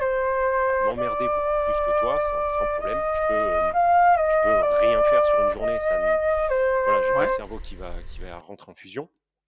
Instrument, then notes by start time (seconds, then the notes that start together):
flute
0.00 C5
0.96 D5
2.79 D#5
3.73 F5
4.17 D#5
4.62 D5
5.59 D#5
6.49 C5